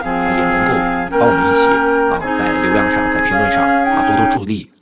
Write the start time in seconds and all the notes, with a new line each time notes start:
0.00 F3 C4 G#4 F5
1.07 A#3 C#4 A#4 G5
2.20 C4 D#4 G#4 G#5
3.28 C#4 F5
3.84 D#4 G5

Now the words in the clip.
啊，也能够帮我们一起啊，在流量上，在评论上啊，多多助力。